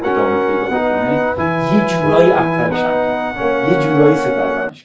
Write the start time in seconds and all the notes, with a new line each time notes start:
0.00 C#4 F#4 A#4 F#5
0.69 B3 D#4 B4
1.37 E3 E4 G#5
1.68 F#3
2.04 G#3
2.36 E3
2.68 B3 D#4 F#5
3.34 A#3 C#4 C#5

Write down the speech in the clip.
ادامه پیدا بکنه یه جورایی ابترش هم کرد. یه جورایی سترونش